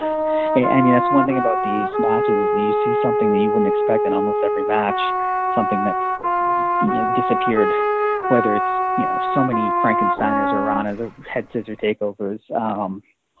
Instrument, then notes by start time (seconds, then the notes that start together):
trombone
0.00 D#4
0.62 F4
1.29 F#4
1.92 G#4
4.88 F#4
6.22 F4
6.87 F#4
7.55 G#4
8.22 F#4
9.51 F4
10.20 C#4